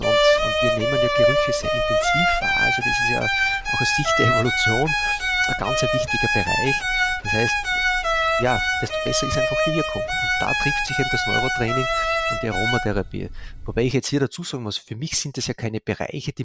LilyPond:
\new Staff \with { instrumentName = "violin" } { \time 4/4 \tempo 4 = 149 d''4 dis''4 d''2 | dis''4 f''4 g''4 gis''4 | g''4 gis''4 e''4 fis''4 | gis''4 fis''4 dis''4 gis''4 |
a''8 gis''8 fis''4 gis''4 fis''4 | e''4 fis''4 dis''2~ | dis''4 fis''4 gis''4 fis''4~ | fis''4 e''2 fis''4 | }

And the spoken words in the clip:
Und, und wir nehmen ja Gerüche sehr intensiv wahr. Also das ist ja auch aus Sicht der Evolution ein ganz wichtiger Bereich. Das heißt, ja, desto besser ist einfach die Wirkung. Und da trifft sich eben das Neurotraining und die Aromatherapie. Wobei ich jetzt hier dazu sagen muss, für mich sind das ja keine Bereiche, die